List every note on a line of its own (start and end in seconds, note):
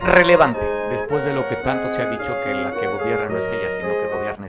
0.00 0.54 F#3
0.00 0.53 F4
0.00 0.53 C#5
0.00 0.53 A#5
0.53 1.07 G#3
0.53 1.07 D#4
0.53 1.07 C5
0.53 1.08 G#5
1.07 1.61 A#3
1.07 1.64 A#4
1.07 1.63 C#5
1.07 2.19 F#5
1.62 2.16 C4
1.62 2.73 G#4
1.62 2.18 D#5
2.18 2.44 C#4
2.18 3.80 C#5
2.18 2.72 F5
2.44 2.71 C4
2.72 2.98 A#3
2.72 2.99 F#4
2.72 2.99 F#5
2.98 3.26 G#3
2.98 3.26 G#4
2.98 3.26 F5
3.28 3.83 F#3
3.28 3.82 A#4
3.28 4.35 D#5
3.80 4.35 G#3
3.80 4.09 G#4
3.80 4.35 C5
4.10 4.35 F#4